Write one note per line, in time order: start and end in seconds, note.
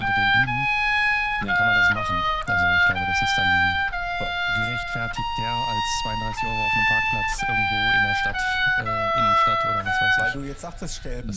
0.00 0.46 G5
0.46 1.45 G#5
1.47 1.95 F5
1.95 2.44 D#5
2.46 2.94 F5
2.94 3.91 G5
3.91 5.14 F5
5.15 6.36 A#5
6.36 7.35 A5
7.38 8.33 G5
8.33 8.82 F#5
8.85 9.83 E5
9.85 10.34 F#5